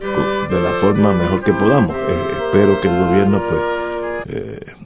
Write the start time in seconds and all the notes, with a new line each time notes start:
0.00 G3 G4 B4 D5
0.48 F3 A4 C5
0.94 G3 G4 B4
1.18 F4
1.40 C3 E4 G4 C5
1.88 C4 G4 C5 E5
2.37 A#3
2.82 A3 F4 F5
3.28 A#3 A#4 D5
4.01 G#4